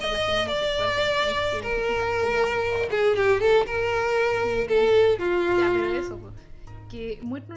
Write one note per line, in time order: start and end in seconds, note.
0.00 0.47 D#5
0.47 1.61 D5
1.62 2.89 A#4
2.90 3.16 G#4
3.16 3.40 G4
3.40 3.65 A4
3.66 4.67 A#4
4.68 5.18 A4
5.18 6.20 F4